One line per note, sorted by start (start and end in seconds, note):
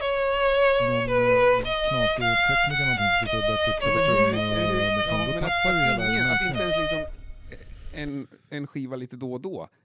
0.00 1.07 C#5
1.07 1.62 B4
1.64 2.19 D#5
2.20 2.70 F5
2.70 2.97 F#5
2.98 3.25 F5
3.25 3.80 D#5
3.80 4.33 C#5
4.33 5.42 D#5
5.46 5.99 F5
5.99 6.53 F#5
6.54 7.08 D#5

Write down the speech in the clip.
någon eh, knasig tekniker någonting som sitter och börjar flytta Ja, på men trummor. hur, hur, och liksom, ja, då men att, tappar att, du hela ingen, att inte ens liksom en, en skiva lite då och då